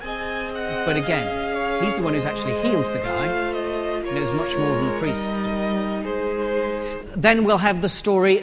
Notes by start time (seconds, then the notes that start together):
0.00 C4 G#4 D#5 G#5
0.54 F#5
1.02 C#4 F5
1.53 C#5
2.00 G#3 C5 D#5
3.02 A3 F4 F5
3.53 D#5
4.03 A#3 A#4 C#5
4.54 G#3
5.03 G3 D#4 D#5
6.02 G#3 G#4 C5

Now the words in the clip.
But again, he's the one who's actually healed the guy. He knows much more than the priests do. Then we'll have the story